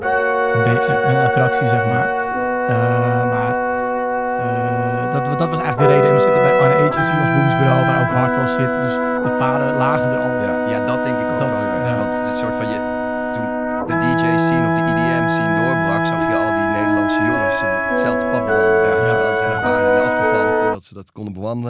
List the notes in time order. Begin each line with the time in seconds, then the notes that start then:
0.00 A#3 F#4 C#5 F#5
2.31 B3 B4 D#5
5.77 G3 B3 E5
6.34 F#3
6.90 E3 E4 G5
8.09 B3 F#5
9.24 D#4
13.85 E3 E4 G#5
16.16 E4
16.73 D#4
17.30 C#4 C#5
17.89 B3
18.46 A3 F#5
19.62 B3 D#4 B4
20.20 A4